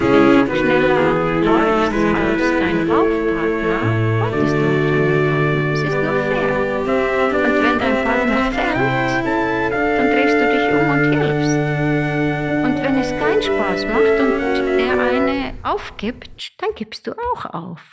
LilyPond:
<<
  \new Staff \with { instrumentName = "trumpet" } { \time 4/4 \tempo 4 = 125 gis'4 b'4 gis'4 a'4 | b'2 cis''2~ | cis''4 d''2.~ | d''2~ d''16 e''4 d''8.~ |
d''16 e''4. f''8 g''4 a''8.~ | a''16 f''2. fis''8.~ | fis''1 | e''2 fis''8 e''8 d''8 e''8 | }
  \new Staff \with { instrumentName = "viola" } { \time 4/4 e'4 fis'4. e'4 dis'8 | e'1~ | e'4 fis'2.~ | fis'16 g'2.~ g'8.~ |
g'4~ g'16 c''8 b'8 c''4 a'8.~ | a'1~ | a'2. b'4~ | b'4 a'8 g'8 fis'2 | }
  \new Staff \with { instrumentName = "cello" } { \time 4/4 cis'4 b2 a4 | gis8 a8 b8 gis8 a2~ | a1~ | a16 b2 c'4 d'8.~ |
d'16 c'8 b8 c'8 d'8 e'4.~ e'16~ | e'16 d'2.~ d'8.~ | d'1~ | d'4 cis'2 b4 | }
  \new Staff \with { instrumentName = "tuba" } { \time 4/4 cis4 dis4 e4 fis4 | e8 fis8 gis8 e8 a2 | a,4 d2.~ | d16 g2 c'4 b8.~ |
b16 c'2 c4 cis'8.~ | cis'16 d'2 d4.~ d16~ | d2 d'8 cis'8 b8 a8 | g4 a4 ais4 b4 | }
>>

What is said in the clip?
Wenn du schneller läufst als dein Laufpartner, wartest du auf deinen Partner. Es ist nur fair. Und wenn dein Partner fällt, dann drehst du dich um und hilfst. Und wenn es keinen Spaß macht und der eine aufgibt, dann gibst du auch auf,